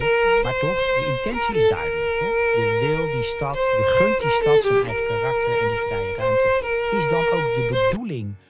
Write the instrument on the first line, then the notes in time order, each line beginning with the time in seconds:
violin
0.00 A#4
0.43 C5
1.33 A#4
1.53 A4
1.75 A#4
3.54 C5
4.20 A#4
4.42 A4
4.63 G4
4.88 A#4
6.19 C5
6.62 A#4
7.71 C5